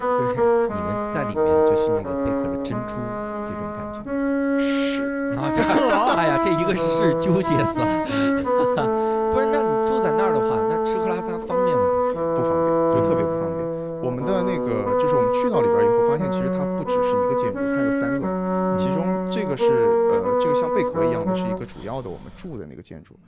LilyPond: \new Staff \with { instrumentName = "bassoon" } { \time 4/4 \tempo 4 = 89 b8 ais8 gis4 dis4 cis4 | gis2 cis'2 | dis'4 e'4 e4 e'8 dis'8 | cis'8 b8 a2.~ |
a4 b4 e2~ | e4 b,4 b4 ais4 | fis4 b4 cis'4 fis4~ | fis4 ais4 b4 e8 fis8 | }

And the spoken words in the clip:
对，你们在里面就是那个贝壳的珍珠这种感觉。是 啊，这哎呀，这一个是纠结死了。不是，那你住在那儿的话，那吃喝拉撒方便吗？不方便，就特别不方便。我们的那个就是我们去到里边以后，发现其实它不只是一个建筑，它有三个，嗯其中这个是呃这个像贝壳一样的，是一个主要的我们住的那个建筑。